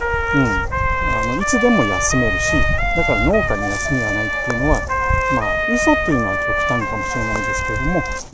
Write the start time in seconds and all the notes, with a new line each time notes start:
0.00 A#4
0.71 C5
1.40 D5
2.09 D#5
2.78 F5
3.33 D#5
3.48 D5
4.88 C5
5.40 D#5
6.10 D5
6.80 C5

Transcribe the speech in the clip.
うん、あのいつでも休めるしだから農家に休みがないっていうのはまあ嘘っていうのは極端かもしれないですけれども、